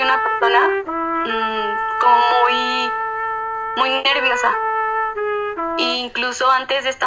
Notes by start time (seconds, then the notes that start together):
0.00 A4
0.41 G4
0.86 E4
1.28 A4
4.09 B4
4.51 A4
5.15 G#4
5.56 E4